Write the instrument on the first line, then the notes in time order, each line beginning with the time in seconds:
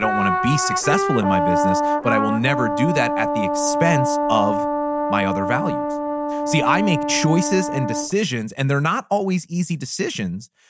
trombone
0.01 F#4
0.83 G4
1.22 D4
2.03 C#4
2.42 D4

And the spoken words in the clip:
don't want to be successful in my business, but I will never do that at the expense of my other values. See, I make choices and decisions, and they're not always easy decisions